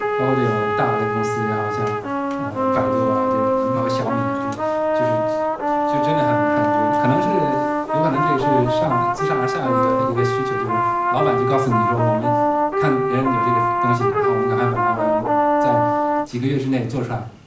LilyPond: \new Staff \with { instrumentName = "trombone" } { \time 4/4 \tempo 4 = 118 gis'1 | cis'4 c'2. | cis'4 dis'2 d'4~ | d'2.~ d'8 dis'8 |
f'8 d'8 dis'8 f'8 g'4 c'4 | g'4 f'4 g'4 f'8 dis'8 | d'4 g'4 f'4. g'16 gis'16 | g'4 f'8 dis'8 d'2 | }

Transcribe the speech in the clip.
包括这种大的公司也好像呃百度啊这种，然后小米啊就就是就真的很很就是可能是有可能这是上自上而下的一个一个需求，就是老板就告诉你说我们看别人有这个东西，然后我们赶快把它拿过来，我们在几个月之内做出来。